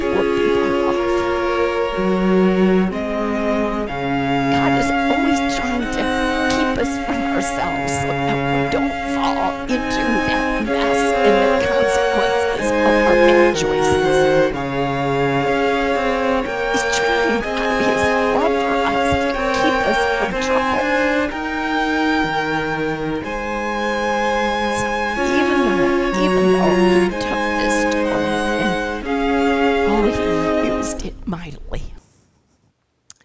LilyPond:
<<
  \new Staff \with { instrumentName = "violin" } { \time 4/4 \tempo 4 = 62 cis''2. dis''4 | f''2 fis''4 f''4~ | f''2 gis''4 f''4 | fis''4 gis''4 fis''4 f''4~ |
f''4 g''4 gis''4 f''4 | g''4 gis''4 g''2 | gis''2. ais''4 | gis''4 fis''4 f''4 dis''4 | }
  \new Staff \with { instrumentName = "violin" } { \time 4/4 gis'4 ais'2 gis'4~ | gis'1~ | gis'2. cis''4~ | cis''4 c''4 ais'8 c''8 cis''4~ |
cis''2 dis''4 cis''4~ | cis''4 c''4 ais'2 | c''2 cis''2 | c''2 gis'2 | }
  \new Staff \with { instrumentName = "viola" } { \time 4/4 f'2 fis'4 c'4 | cis'2 dis'4 cis'4~ | cis'2 dis'4 gis'4 | ais'4 dis'8 f'8 fis'4 gis'4~ |
gis'4 ais'4 gis'2 | ais'4 dis'2.~ | dis'2 f'4 fis'8 f'8 | dis'2 cis'4 dis'4 | }
  \new Staff \with { instrumentName = "cello" } { \time 4/4 cis'4 ais4 fis4 gis4 | cis4 cis'4 c'4 cis'4 | cis4 cis'4 c'4 cis'8 c'8 | ais4 gis4 dis4 cis4 |
cis'8 c'8 ais4 c'4 cis'4 | c'8 ais8 c'8 d'8 dis'4 dis4 | gis2 cis'4 fis4 | gis2 cis'4 c'4 | }
>>